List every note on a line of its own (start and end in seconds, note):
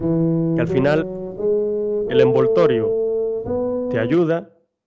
0.00 0.67 E3
0.67 1.36 F#3
1.37 2.06 G#3
2.07 3.45 A3
3.45 4.14 B3